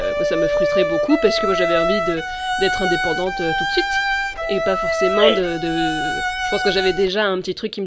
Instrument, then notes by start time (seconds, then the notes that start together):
violin
0.00 D5
1.08 E5
2.16 F#5
3.26 G5
4.37 E5
5.42 F#5